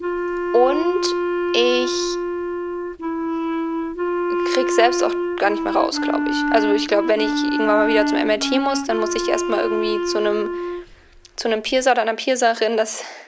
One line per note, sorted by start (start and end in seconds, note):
0.00 2.95 F4
2.99 3.95 E4
3.95 5.40 F4
5.40 5.89 E4
5.92 6.88 D4
6.88 7.13 E4
7.14 8.36 D4
8.36 8.85 C#4
8.87 10.83 F4